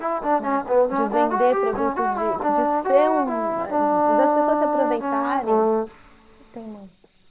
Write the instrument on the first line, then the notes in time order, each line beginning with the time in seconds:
trombone
0.00 E4
0.23 D4
0.42 C#4
0.68 B3
0.88 C#4
1.12 D4
1.30 F#4
1.52 G4
1.76 C#4
1.96 F#4
2.16 E4
2.42 D4
2.84 F#4
3.27 E4
3.69 D4
4.99 C#4
5.43 A3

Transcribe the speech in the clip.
né, de vender produtos, de, de ser um. É, das pessoas se aproveitarem, tem muito.